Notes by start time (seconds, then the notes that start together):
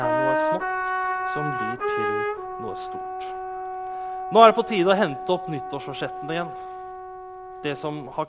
0.01 D#4
0.59 F#4
1.80 G#4
2.36 F#4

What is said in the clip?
er noe smått som blir til noe stort. Nå er det på tide å hente opp nyttårsforsettene igjen. Det som har